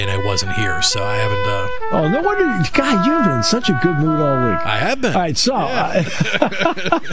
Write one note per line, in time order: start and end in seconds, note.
0.00 0.44 B4
0.44 0.90 F#4
0.90 1.80 B4
1.80 2.01 A4
2.01 2.22 G4
2.22 2.67 F#4
2.72 3.61 E4
3.61 4.04 F#4
4.04 4.94 E4